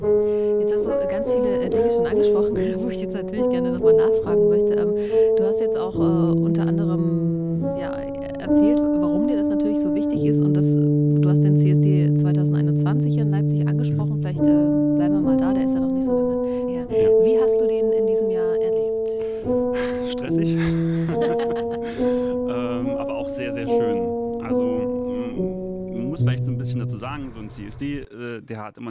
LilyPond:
\new Staff \with { instrumentName = "tuba" } { \time 4/4 \tempo 4 = 71 gis4 cis'8 b8 ais8 gis8 fis4 | b8 a8 gis4 a4 e4~ | e4 cis'4 d'2 | d1~ |
d4 d'4 c'4 b4 | a2. b4 | e4 ais4 b4 cis'4 | ais4 b4 fis4 b,4 | }